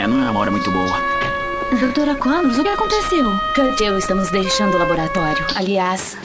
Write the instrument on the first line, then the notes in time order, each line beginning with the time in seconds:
oboe
0.00 C#5
2.22 D#5
4.44 C5
4.97 C#5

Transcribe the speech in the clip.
É, não é uma hora muito boa. Doutora Connors, o que aconteceu? Kurt e eu estamos deixando o laboratório. Aliás...